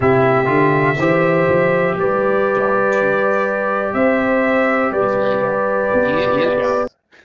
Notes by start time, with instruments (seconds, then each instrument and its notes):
0.00 tuba C3, trombone E4, horn G4, trumpet E5
0.45 tuba D3, trombone F4
0.98 tuba E3, trombone G4, horn C5
1.48 tuba F3
1.97 tuba G3, horn B4, trumpet D5
3.93 tuba C4, horn C5, trumpet E5
4.91 tuba G3, horn B4, trumpet D5
5.93 tuba B3